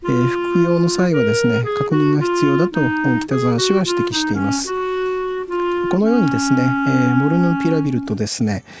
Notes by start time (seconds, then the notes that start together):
0.02 F4
1.11 A#4
1.63 G#4
1.90 F#4
2.18 F4
2.71 D#4
3.28 G#4
3.55 F#4
3.84 F4
4.11 D#4
4.34 C#4
4.64 F#4
5.47 F4
6.01 C#4